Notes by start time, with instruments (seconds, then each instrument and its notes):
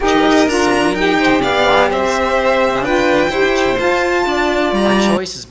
0.00 cello D#4, saxophone G4, violin A#4 D#5
0.47 cello D4, saxophone F4, violin A#5
0.94 cello D#4, saxophone G4, violin G5
1.19 violin C5
1.41 cello B3, violin D5 F5
1.90 cello C4, violin C5 E5
2.80 cello D4, saxophone F4, violin B4 G5
3.29 cello E4, saxophone G4, violin C5
3.76 saxophone F4, cello F4, violin A5
4.25 cello D4, violin D5
4.72 cello G3, violin A#5